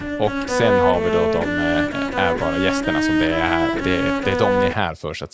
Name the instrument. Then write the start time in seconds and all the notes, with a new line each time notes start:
cello
0.00 D4
0.26 C#4
0.48 B3
0.94 A3
1.43 D4
1.92 C#4
2.12 B3
2.41 C#4
2.83 D#4
3.30 E4
3.79 C#4
4.22 B3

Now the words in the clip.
Och sen har vi då de eh, ärbara gästerna som det är, det, det är de ni är här för, så att